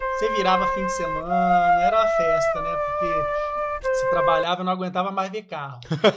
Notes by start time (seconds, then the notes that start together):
0.00 C5
1.28 F5
1.91 E5
2.53 D5
3.83 C5